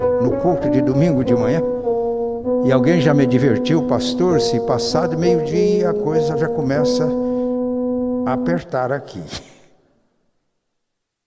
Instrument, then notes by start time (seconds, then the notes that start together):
tuba
0.00 B3
0.30 C#4
0.61 D4
0.91 C#4
1.25 B3
1.83 A#3
2.44 B3
4.30 A#3
4.91 B3
5.23 A#3
5.50 G#3
6.11 A#3
6.75 B3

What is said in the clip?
no culto de domingo de manhã. E alguém já me divertiu, pastor, se passar de meio-dia a coisa já começa a apertar aqui.